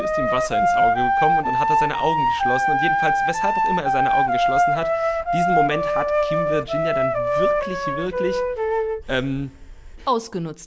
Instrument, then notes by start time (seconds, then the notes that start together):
flute
0.00 D#5
0.50 F5
0.94 G5
1.42 A5
1.92 A#5
2.39 G5
3.32 A5
3.84 G5
4.27 F5
4.75 E5
5.24 F5
5.68 D5
6.67 E5
7.14 D5
7.60 C#5
8.11 B4
8.56 A4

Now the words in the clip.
ist ihm Wasser ins Auge gekommen und dann hat er seine Augen geschlossen. Und jedenfalls, weshalb auch immer er seine Augen geschlossen hat, diesen Moment hat Kim Virginia dann wirklich, wirklich ähm, Ausgenutzt.